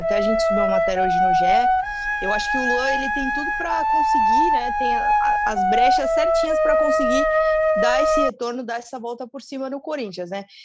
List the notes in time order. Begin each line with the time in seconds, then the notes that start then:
0.00 E5
0.93 F#5
1.81 G#5
3.67 A5
4.59 G#5
5.53 F#5
6.00 E5
6.45 D#5